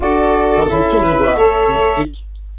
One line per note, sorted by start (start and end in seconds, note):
0.00 0.69 D4
0.00 0.65 F#4
0.00 1.02 A4
0.00 0.68 D5
0.68 1.35 C#4
0.68 1.36 E4
0.68 2.05 E5
1.02 1.36 B4
1.35 2.03 A3
1.35 2.04 A4
1.35 2.05 C#5